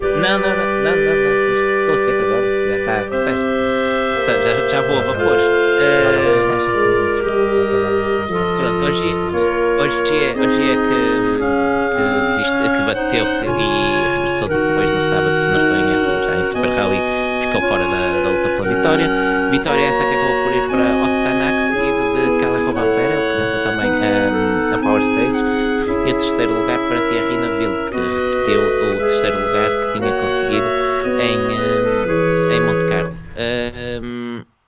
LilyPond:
<<
  \new Staff \with { instrumentName = "oboe" } { \time 4/4 \tempo 4 = 58 d''2. e''4~ | e''4 f''4 d''4 dis''4~ | dis''4 cis''4 dis''4 f''4~ | f''8 fis''8 gis''4 fis''2 |
gis''2 fis''4 ais''4 | gis''2 fis''2 | gis''8 fis''8 e''2 dis''4 | e''4 fis''8 e''8 dis''4 cis''4 | }
  \new Staff \with { instrumentName = "clarinet" } { \time 4/4 b'2. c''4~ | c''2 ais'2 | a'4 ais'4 gis'2 | cis''8 c''8 cis''4 ais'2 |
dis''4 cis''8 b'8 ais'4 cis''4 | dis''4 gis'4 cis''4 b'8 a'8 | gis'2 ais'4 b'4~ | b'4 cis''4. b'4. | }
  \new Staff \with { instrumentName = "clarinet" } { \time 4/4 g'1~ | g'4 f'2 g'4 | f'2 dis'4 cis'8 c'8 | cis'8 dis'8 f'4 fis'2~ |
fis'4 f'4 cis'4 fis'4~ | fis'4 e'2 dis'4~ | dis'4 e'2 fis'4 | gis'4 fis'4. gis'16 a'16 gis'4 | }
  \new Staff \with { instrumentName = "tuba" } { \time 4/4 g2. c'4 | ais4 a4 ais8 gis8 g4 | f4 ais4 c'4 cis'4~ | cis'4 cis4 dis4 dis'8 cis'8 |
b4 cis'4 fis4 ais4 | c'4 cis'8 b8 a4 b4 | c'4 cis'2 b8 a8 | gis4 ais4 b4 e4 | }
>>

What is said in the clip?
Não, não, não, não, não, não. Estou seco agora. Já está a cortar. Já, já vou a Já, já, vapores. Vá lá, Eh, tens mais 5 minutos para acabarmos isto antes Pronto, hoje- duas. Hoje é, hoje é que, que, desiste, que bateu-se e regressou depois no sábado, se não estou em erro, já em Super Rally, ficou fora da, da luta pela vitória. Vitória essa que acabou por ir para Otto Tanak, seguido de Kalle Rovanperel, que venceu também hum, a Power Stage, e o terceiro lugar para Thierry Neville, que repetiu o terceiro lugar que tinha conseguido em, hum, em Monte Carlo. Hum,